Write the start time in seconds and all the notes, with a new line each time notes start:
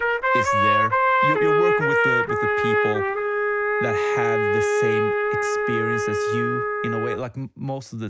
0.00 A#4
0.22 C5
0.44 C#5
0.90 C5
1.35 G#4
1.80 A#4
2.28 G#4
2.94 G4
3.15 G#4